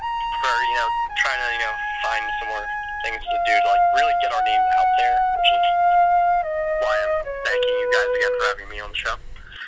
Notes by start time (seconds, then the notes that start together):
0.00 A#5
1.08 G#5
3.25 F5
4.29 F#5
5.36 F5
6.42 D#5
7.24 C#5
7.50 B4